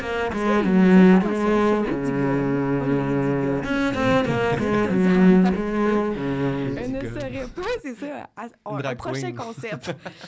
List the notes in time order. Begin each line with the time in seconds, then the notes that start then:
0.00 A#3
0.32 G#3
0.64 F#3
1.21 G#3
1.90 C#3
3.64 C#4
3.94 C4
4.25 A#3
4.58 G#3
4.89 F#3
5.56 G#3
6.15 C#3